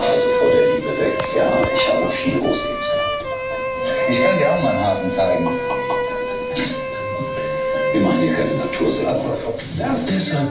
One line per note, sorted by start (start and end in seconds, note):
0.00 0.80 B4
0.80 2.42 C5
2.43 3.23 D5
3.23 4.85 C5
4.86 6.68 B4
6.70 9.13 C5